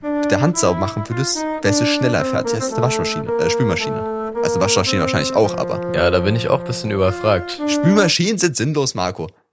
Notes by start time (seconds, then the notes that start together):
0.02 D4
0.53 E4
1.10 F4
1.34 D#4
1.62 D4
2.17 C4
2.43 A#3
2.59 C4
2.70 A3
3.26 A#3
3.78 A3
4.33 A#3
4.85 C4
5.43 F3
7.02 F4
7.57 D4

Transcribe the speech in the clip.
mit der Hand sauber machen würdest, wärst du schneller fertig als eine Waschmaschine, äh, Spülmaschine. Also eine Waschmaschine wahrscheinlich auch, aber Ja, da bin ich auch ein bisschen überfragt. Spülmaschinen sind sinnlos, Marco.